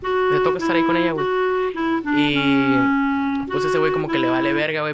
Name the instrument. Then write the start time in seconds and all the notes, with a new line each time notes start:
clarinet
0.02 F#4
0.58 E4
1.15 F#4
1.73 E4
2.03 D4
2.32 C#4
3.47 F#4
4.05 E4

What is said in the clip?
Le toca estar ahí con ella, güey. Y pues ese güey como que le vale verga, güey.